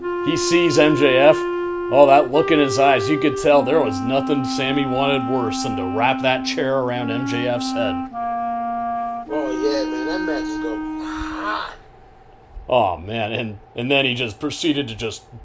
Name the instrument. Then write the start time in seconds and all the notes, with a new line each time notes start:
clarinet
0.00 F4
2.31 G4
3.50 C4
6.94 C#4
7.50 C4
8.10 A#3
9.26 D#4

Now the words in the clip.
he sees MJF. Oh, that look in his eyes! You could tell there was nothing Sammy wanted worse than to wrap that chair around MJF's head. Oh yeah, man, that match is gonna be hot. Oh man, and and then he just proceeded to just